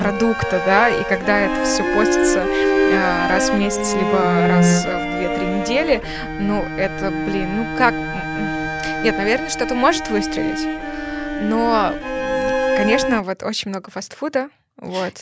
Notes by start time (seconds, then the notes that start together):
0.00 A#3 A#4 C#5 G5
1.20 C4 D#4 C5 G#5
1.82 D4 F4
2.40 D#4 G4 G5
3.01 C4 D#4
3.61 G#3 G#4 F5
4.22 F3
4.81 A#3 D4 A#4
6.02 D#3 D#4 G5
9.59 D#4
10.81 D4
12.01 C4 C5 G#5